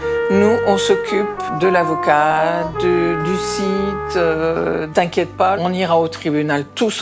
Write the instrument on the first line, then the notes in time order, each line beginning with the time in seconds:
trombone
0.00 A#4
1.07 G#4
1.36 F#4
1.62 F4
2.17 D#4
2.74 G#4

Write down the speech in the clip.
nous, on s'occupe de l'avocat, du site, euh, t'inquiète pas, on ira au tribunal tous